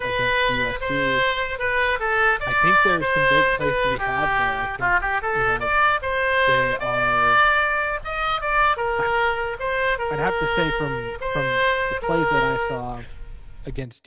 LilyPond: \new Staff \with { instrumentName = "oboe" } { \time 4/4 \tempo 4 = 150 b'2 c''2 | b'4 a'4 d''4. c''8~ | c''4 b'4 g'2 | f'8 g'8 a'4 d''4 c''4~ |
c''4 d''2. | dis''4 d''4 ais'2 | c''4 ais'2. | c''2 ais'2 | }